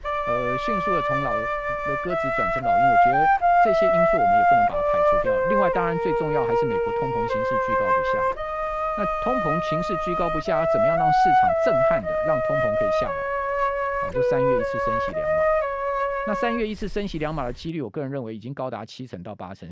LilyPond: \new Staff \with { instrumentName = "flute" } { \time 4/4 \tempo 4 = 115 d''1 | e''4 f''4 g''8 f''8 e''4 | f''4 d''4 c''4 ais'4~ | ais'2 c''2 |
dis''1 | e''4 fis''4 e''4 dis''4~ | dis''4 cis''2 b'4 | cis''4 dis''4 cis''2 | }